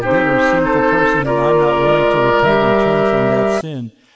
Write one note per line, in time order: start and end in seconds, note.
0.00 1.24 C4
0.00 1.23 D#4
0.00 0.60 G4
0.00 1.24 C5
0.65 1.25 A4
1.24 1.84 A#3
1.24 2.45 F4
1.24 3.61 A#4
1.24 2.43 D5
1.84 2.43 G#3
2.43 3.61 G3
2.43 3.61 G4
2.43 3.61 E5